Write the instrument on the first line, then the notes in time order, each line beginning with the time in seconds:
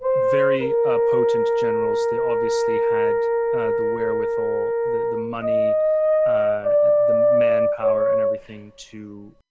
horn
0.00 C5
0.60 A#4
5.40 D#5
6.63 D5
7.80 C#5